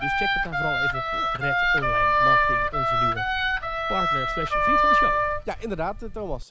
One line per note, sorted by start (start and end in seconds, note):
0.00 0.45 G5
0.52 0.93 F5
0.93 1.38 E5
1.40 1.81 F5
1.81 2.70 D5
2.72 3.15 E5
3.15 3.60 F#5
3.61 4.50 E5
4.50 5.40 D5